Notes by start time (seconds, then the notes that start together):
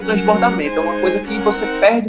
0.00 F#3 C#4 A#4 F#5
0.61 G#3 D#4 C5 G#5
1.24 A#3 C#4 A#4 F#5
1.55 C4 D#4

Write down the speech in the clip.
transbordamento. É uma coisa que você perde